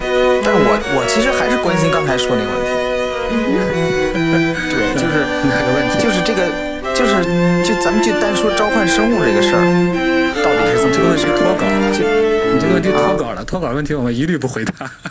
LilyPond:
<<
  \new Staff \with { instrumentName = "violin" } { \time 4/4 \tempo 4 = 145 dis''4 e''4 fis''8 e''8 dis''4 | cis''4 dis''2.~ | dis''4 fis''4 g''4 fis''4 | g''1~ |
g''8 e''4 a''2~ a''8~ | a''8 g''4. a''2 | g''4 f''4 e''4 d''4 | e''8 f''16 g''16 f''8 e''4. d''4 | }
  \new Staff \with { instrumentName = "violin" } { \time 4/4 b'2 cis''4. b'8 | ais'8 cis''8 b'2.~ | b'2.~ b'8 c''8 | d''1~ |
d''8 c''2. d''8~ | d''4 c''2.~ | c''4 a'4. g'8 f'4 | ais'4 a'4. g'8 fis'4 | }
  \new Staff \with { instrumentName = "viola" } { \time 4/4 fis'4 gis'4 fis'2~ | fis'1 | gis'4 fis'4 e'4 dis'4 | d'1~ |
d'8 g'4 f'2~ f'8~ | f'4 e'4 f'2 | e'4 d'4 cis'4 d'4~ | d'2 cis'4 a4 | }
  \new Staff \with { instrumentName = "cello" } { \time 4/4 b4 gis4 ais4 b4 | fis8 ais8 b2~ b8 ais8 | gis8 fis8 e8 dis8 e4 b4~ | b1~ |
b8 c'4 f4 f'8 e'8 d'8 | c'8 ais8 c'8 ais8 a8 g8 f4 | c'4 d'4 a4 ais8 a8 | g4 a4 a,4 d4 | }
>>